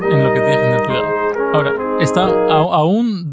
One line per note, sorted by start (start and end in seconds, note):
0.00 0.88 G3
0.00 1.35 D#4
0.00 0.89 A#4
0.00 0.89 D#5
0.88 2.20 G#3
0.88 1.81 G#4
0.88 1.33 C5
1.34 1.75 C#4
1.34 1.78 A#4
1.75 2.19 C4
1.75 2.65 D#4
1.75 2.65 G#4
2.22 2.65 F#3
2.22 2.65 A#3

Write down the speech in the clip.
en lo que tienes que tener cuidado. Ahora, está aún